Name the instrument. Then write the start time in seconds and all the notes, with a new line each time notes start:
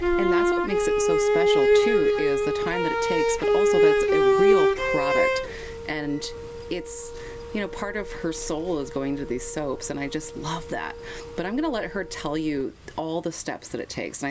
violin
0.00 F4
0.68 G#4
2.71 A#4
3.41 G#4
4.08 G4
4.77 C5
5.45 A#4